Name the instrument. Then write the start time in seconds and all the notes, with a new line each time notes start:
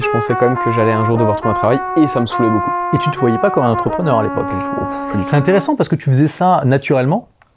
trombone
0.01 G#4
0.29 F#4
0.55 F4
1.15 D#4
1.41 F4
1.69 F#4
2.30 F4
3.16 F#4
3.72 F4
3.88 D#4
4.00 C#4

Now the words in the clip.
Je pensais quand même que j'allais un jour devoir trouver un travail et ça me saoulait beaucoup. Et tu te voyais pas comme un entrepreneur à l'époque? C'est intéressant parce que tu faisais ça naturellement.